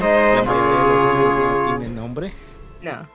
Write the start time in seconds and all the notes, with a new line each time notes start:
0.00 G#3 D#4 C5 D#5
0.45 C#3 F4 G#4 C#5